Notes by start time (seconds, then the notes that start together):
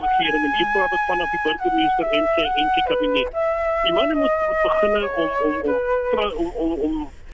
0.00 F#5
0.21 G#5
1.58 F#5
2.01 E5
2.44 F#5
2.86 B4
3.33 E5
4.14 D#5
5.00 C#5
5.65 B4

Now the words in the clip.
regering en hier mm. praat ek vanaf die burgemeester en sy en sy kabinet. Die manne moet moet begin om om om om om om